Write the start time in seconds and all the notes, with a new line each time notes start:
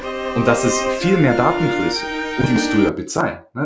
0.00 C4 G4 C5 D#5
0.98 D4 F4 F5
1.23 A#4
1.94 D#4 G5
2.44 D4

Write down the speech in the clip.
Und das ist viel mehr Datengröße. Und die musst du ja bezahlen.